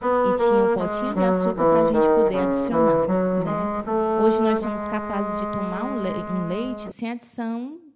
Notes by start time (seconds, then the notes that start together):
0.01 B3
0.38 A#3
0.78 G#3
1.14 F#3
1.57 E3
1.92 D#3
2.31 C#3
2.70 E3
3.07 F#3
3.44 G#3
3.85 A3
4.60 G#3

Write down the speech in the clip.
e tinha um potinho de açúcar para a gente poder adicionar, né? Hoje nós somos capazes de tomar um, le um leite sem adição,